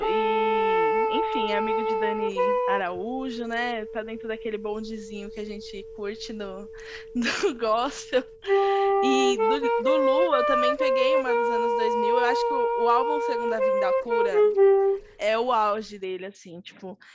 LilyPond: \new Staff \with { instrumentName = "saxophone" } { \time 4/4 \tempo 4 = 128 a'1~ | a'4 b'4 a'2~ | a'1~ | a'1~ |
a'2 g'2 | a'8 ais'8 c''4 d''4 c''4 | ais'1~ | ais'4 c''4 ais'8 gis'8 g'4 | }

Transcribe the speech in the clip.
E, enfim, é amigo de Dani Araújo, né? Tá dentro daquele bondezinho que a gente curte do, do gospel. E do, do Lu, eu também peguei uma dos anos 2000. Eu acho que o, o álbum Segunda Vinda a Cura é o auge dele, assim, tipo,